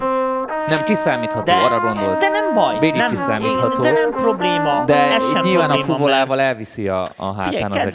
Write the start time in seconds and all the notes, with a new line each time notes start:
0.00 C4
0.49 D#4
1.47 F4
1.96 D#4
3.15 C#4
3.41 C4
3.88 A#3
4.14 C4
4.39 D4
4.89 C4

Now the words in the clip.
nem kiszámítható, De, arra gondolsz. de nem baj. Végig nem, kiszámítható. De nem probléma. de ez sem nyilván a probléma, mert- fuvolával elviszi a, a hátán Figyelj, az kedves,